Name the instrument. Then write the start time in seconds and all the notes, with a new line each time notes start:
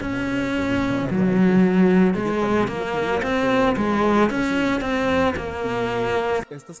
cello
0.00 C#4
1.10 F#3
2.14 G#3
2.67 A#3
3.22 C4
3.76 G#3
4.30 C#4
4.80 C4
5.36 A#3